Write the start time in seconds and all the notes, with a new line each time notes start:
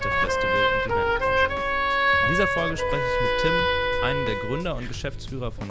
0.00 C#5
0.27 C5
0.88 A#4
1.19 C5
1.48 C#5
2.78 B4